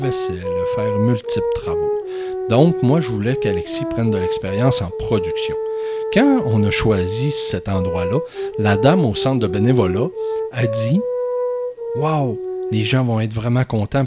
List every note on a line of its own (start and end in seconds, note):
0.00 0.41 F#4
0.41 1.22 B4
1.24 1.61 A#4
1.61 2.01 G#4
2.01 3.23 F#4
3.24 3.64 G#4
3.64 4.03 E4
4.03 4.43 A4
4.44 4.84 B4
4.89 7.69 A4
7.69 8.30 B4
8.34 8.51 G4
8.51 9.11 A4
9.12 9.31 G4
9.31 10.12 F#4
10.12 10.52 A4
10.53 10.93 C#5
10.93 11.74 B4
11.77 12.17 A#4
12.19 13.00 F#4